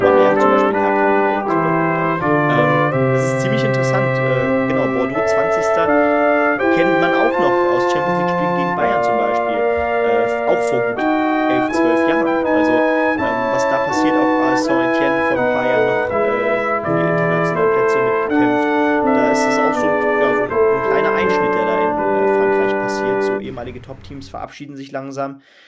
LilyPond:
<<
  \new Staff \with { instrumentName = "trumpet" } { \time 4/4 \tempo 4 = 82 g'8 a'8 b'4 c''4 d''4 | e''1 | f''4 g''4 a''2 | f''2. g''4 |
gis''8. g''16 gis''4 a''2 | gis''4 fis''4 e''4 d''4 | c''4 fis''4 e''4 d''4 | c''2 b'2 | }
  \new Staff \with { instrumentName = "horn" } { \time 4/4 d'4 g'2 a'8 b'8 | c''2. e''4 | d''4 c''2. | d''2. dis''4 |
b'2 cis''4 b'4~ | b'2. gis'4 | a'2. gis'4 | a'2 g'2 | }
  \new Staff \with { instrumentName = "trombone" } { \time 4/4 b8 c'8 d'4 e'4 f'4 | g'2. a'4~ | a'4 g'4 f'2~ | f'4 ais'2 fis'4 |
e'4 dis'4 e'4 fis'4 | e'4 dis'4 e'2~ | e'4 d'2. | e'4 d'2. | }
  \new Staff \with { instrumentName = "tuba" } { \time 4/4 g2 e4 d4 | c2 c'4 cis'4 | d'4 e'4 f'4 f4 | ais2. dis'4 |
e'4 dis'4 cis'4 dis'4 | e'4 b8 a8 gis4 e4 | a4 d'4 c'4 b4 | a8 g8 fis4 g2 | }
>>